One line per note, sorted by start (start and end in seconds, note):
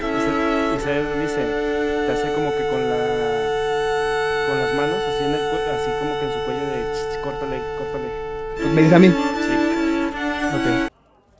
0.00 0.79 C#4
0.00 0.76 E4
0.00 10.88 A4
0.00 0.78 E5
0.76 8.55 D4
0.76 2.34 D4
0.76 8.56 F#5
2.34 8.57 D3
8.56 9.34 C#4
8.56 9.17 E4
8.56 10.11 A5
9.17 9.34 D4
9.34 9.73 D4
9.34 10.12 E4
9.74 10.12 C#4
10.12 10.51 D4
10.12 10.88 F#5
10.51 10.88 C#4
10.51 10.88 E4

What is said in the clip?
Y se, y se dice, te hace como que con la con las manos, así en el así como que en su cuello de "Ch, ch, córtale, córtale. Me dice a mí. Sí. Ok.